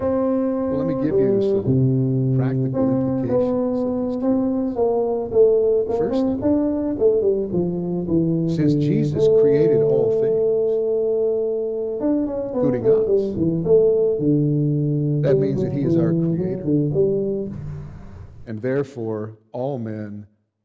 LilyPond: \new Staff \with { instrumentName = "tuba" } { \time 4/4 \tempo 4 = 110 c'2 g4 c4~ | c4 c'4 b4.~ b16 c'16~ | c'8. ais4 a4 ais8 c'8 d'16~ | d'8. a8 g8 f4 e4 d16~ |
d8. a2.~ a16~ | a2 d'8 cis'8 b8 a8 | g8 e8 a4 d2 | g8 fis8 e4 fis8 d8 g4 | }